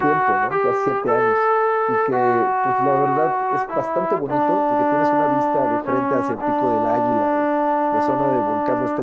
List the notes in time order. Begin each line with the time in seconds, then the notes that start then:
0.00 F#4
0.50 G4
1.07 A4
2.12 F#4
3.68 E4
4.29 D4
5.84 C#4
6.40 D4